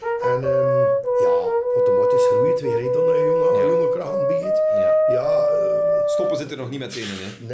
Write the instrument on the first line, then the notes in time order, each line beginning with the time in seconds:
horn
0.02 A#4
0.20 B4
0.42 C#5
1.03 B4
1.43 A#4
1.61 B4
2.62 A#4
2.82 B4
4.03 C#5
4.42 D#5
5.23 D5